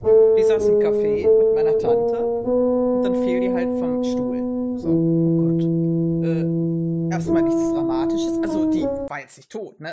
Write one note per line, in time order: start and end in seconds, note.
0.03 0.58 A3
0.58 1.19 G#3
1.22 1.83 A3
1.84 2.44 A#3
2.44 4.83 B3
4.83 7.25 E3
7.27 8.46 E4
8.46 8.77 D#4
8.80 9.08 C#4